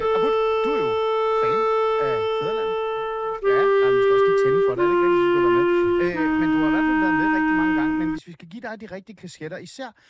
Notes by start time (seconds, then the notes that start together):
0.00 A4
3.42 G4
4.75 F4
6.12 D#4